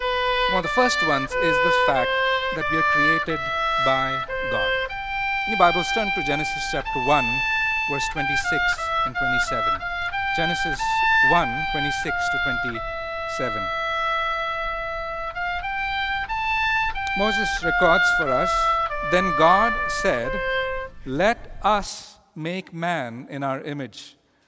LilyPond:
\new Staff \with { instrumentName = "oboe" } { \time 4/4 \tempo 4 = 92 b'4 d''4 b'4 c''4 | d''4 e''4. c''4 g''8~ | g''2~ g''8 a''4.~ | a''8 g''8 f''8 e''8 f''8 e''8 f''8 g''8~ |
g''8 a''4 g''4 f''4 e''8~ | e''2.~ e''8 f''8 | g''4 a''4 g''4 f''4 | e''4 d''2 c''4 | }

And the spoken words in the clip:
One of the first ones is this fact that we are created by God. In your Bibles, turn to Genesis chapter 1, verse 26 and 27. Genesis 1, 26 to 27. Moses records for us Then God said, Let us make man in our image,